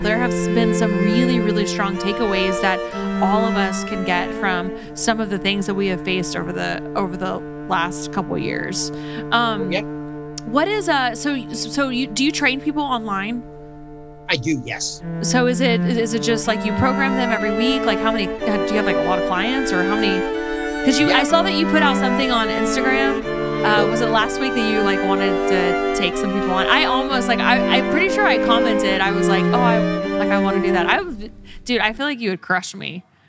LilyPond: <<
  \new Staff \with { instrumentName = "violin" } { \time 4/4 \tempo 4 = 62 c''2 d''4 e''4~ | e''8 f''2.~ f''8~ | f''1~ | f''1~ |
f''4 e''2 d''4 | g''4 fis''4 e''2 | d''4 g''4 f''4 dis''4 | d''4 c''4 d''2 | }
  \new Staff \with { instrumentName = "violin" } { \time 4/4 a'2 ais'2 | a'1~ | a'1~ | a'1~ |
a'4 ais'4 a'4 g'4 | a'2 b'4 a'8 g'8 | f'4 g'2.~ | g'8 f'8 dis'4 gis'4 g'4 | }
  \new Staff \with { instrumentName = "viola" } { \time 4/4 f'2. g'4 | cis'4 d'2.~ | d'1~ | d'1~ |
d'2 cis'4 d'4 | e'4. d'4 cis'16 b16 cis'4 | a4 d'2 c'4 | b4 c'4 f'8 dis'8 d'8 f'8 | }
  \new Staff \with { instrumentName = "cello" } { \time 4/4 f2 ais4 g4 | a4 d2.~ | d1~ | d2.~ d8 e8 |
f8 d8 g4 a4 b4 | cis'4 d'4 g4 a4 | d4 b2 c'4 | g4 gis4 f4 g4 | }
>>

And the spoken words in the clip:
There have been some really really strong takeaways that all of us can get from some of the things that we have faced over the over the last couple years. Um yeah. What is uh so so you do you train people online? I do, yes. So is it is it just like you program them every week? Like how many do you have like a lot of clients or how many? Because you, yeah. I saw that you put out something on Instagram. Uh, yep. Was it last week that you like wanted to take some people on? I almost like I I'm pretty sure I commented. I was like, oh, I like I want to do that. I was, dude. I feel like you would crush me.